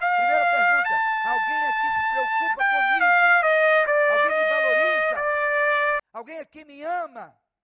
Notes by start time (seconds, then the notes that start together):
0.00 F5
0.84 A5
2.58 G5
3.00 F5
3.42 D#5
3.86 D5
4.29 D#5
5.16 D5